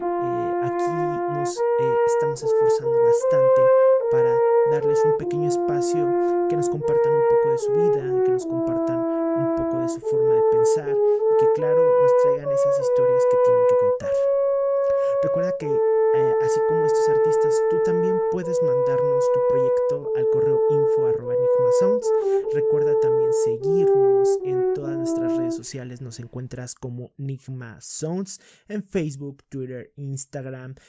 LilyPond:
\new Staff \with { instrumentName = "horn" } { \time 4/4 \tempo 4 = 75 f'2 ais'4 a'8 ais'8 | c''4 ais'4 a'8 f'4.~ | f'8 ais'4 gis'8 fis'8 e'4.~ | e'8 a'4 gis'8 a'8 b'4 cis''8 |
b'4. cis''2 a'8~ | a'2. b'4~ | b'4 a'4. b'4 a'16 g'16 | a'4. g'4 fis'8 e'4 | }